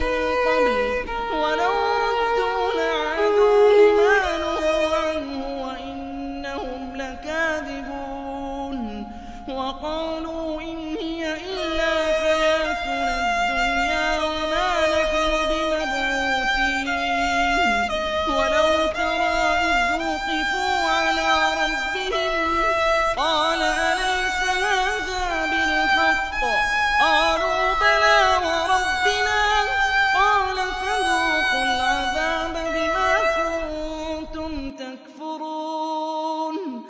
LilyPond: \new Staff \with { instrumentName = "violin" } { \time 4/4 \tempo 4 = 57 b'4 ais'2 gis'4 | dis''4 f''2.~ | f''2. dis''4 | f''4. dis''4. g''4 |
f''4 dis''4 f''4 g''4~ | g''4 e''4 fis''2 | g''4 gis''4 e''4 fis''4 | g''4 fis''2 e''4 | }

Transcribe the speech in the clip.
قَبْلُ وَلَوْ رُدُّوا نَحْنُ بِمَبْعُوثِينَ وَلَوْ تَرَىٰ إِذْ وُقِفُوا عَلَىٰ رَبِّهِمْ قَالَ أَلَيْسَ هَٰذَا بِالْحَقِّ ۖ؟ قَالُوا بَلَىٰ وَرَبِّنَا ۚ. قَالَ فَذُوقُوا الْعَذَابَ بِمَا كُنتُمْ تَكْفُرُونَ.